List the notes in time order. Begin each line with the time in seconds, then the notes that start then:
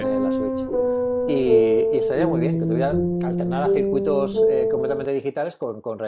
0.00 C4
0.71 B3
1.45 A3
2.15 E3
2.91 F3
3.62 G3
4.33 A3